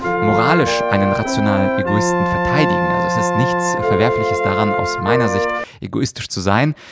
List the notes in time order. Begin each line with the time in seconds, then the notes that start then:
0.00 F3 F4 A4 F5
0.62 A#3 D5 G5
1.23 C4 E4 C5
1.83 F3 F4 A5
3.81 A3 F5
5.02 A#3 A#4 D5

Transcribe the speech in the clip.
moralisch einen rationalen Egoisten verteidigen. Also es ist nichts Verwerfliches daran, aus meiner Sicht egoistisch zu sein.